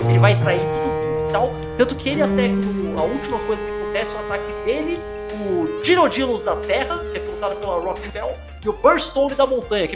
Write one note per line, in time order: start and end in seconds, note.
0.00 0.41 A#2
0.41 2.12 D#3
2.13 2.98 G3
2.99 8.10 G#3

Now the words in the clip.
Ele vai trair todo mundo e tal. Tanto que ele até, no, a última coisa que acontece é o ataque dele, o Dinodilus da Terra, que é pilotado pela Rockfell, e o Burstone da Montanha, que